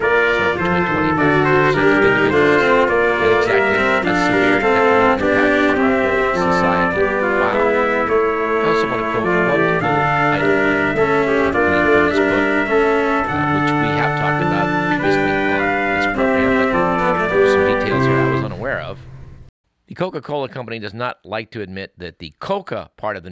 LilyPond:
<<
  \new Staff \with { instrumentName = "trumpet" } { \time 4/4 \tempo 4 = 104 d''4 c''4 d''8 c''8 ais'4 | c''4 d''4 e''4 f''4~ | f''4 d''4 e''4 d''4~ | d''4 e''4 cis''2 |
d''4 f''4 e''2 | d''4 e''2 fis''4~ | fis''4 a''4 g''4 f''4 | e''4 d''2 c''4 | }
  \new Staff \with { instrumentName = "trumpet" } { \time 4/4 ais'4 a'2 g'4 | f'2 ais'4 a'8 ais'8 | a'4 g'2 a'4 | g'8 f'8 e'2. |
f'8 g'8 a'4 ais'4 a'8 g'8 | f'4 ais'4 a'2~ | a'2 b'2 | g'4 a'4 g'2 | }
  \new Staff \with { instrumentName = "cello" } { \time 4/4 f'2 fis'4 d'8 dis'8 | d'8 c'8 ais4. c'8 d'4 | c'4 d'4 c'2 | b2 a2~ |
a4 d'2 cis'4 | d'2 cis'4 d'4~ | d'1 | c'4. b16 a16 b4 e'4 | }
  \new Staff \with { instrumentName = "tuba" } { \time 4/4 ais4 f8 dis8 d4 g4 | a4 ais8 a8 g4 f8 g8 | a4 b4 c'4 f4 | g4 gis4 a2 |
f8 e8 d4 g4 a4 | ais8 a8 g4 a4 d4~ | d4 f4 g2 | c'4 f4 g4 c4 | }
>>